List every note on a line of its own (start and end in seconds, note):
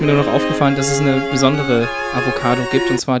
0.00 0.60 C4
0.00 0.62 D#4
0.00 1.78 G#4
0.00 0.61 D#5
0.62 1.80 C#4
0.62 1.79 C#4
0.62 1.53 F5
1.53 1.80 F#5
1.79 2.38 F4
1.79 2.39 G#4
1.79 2.99 C#5
1.79 2.39 G#5
2.39 2.99 F#4
2.39 2.71 F#4
2.39 2.98 A#5
2.71 2.99 F4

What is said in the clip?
mir nur noch aufgefallen, dass es eine besondere Avocado gibt und zwar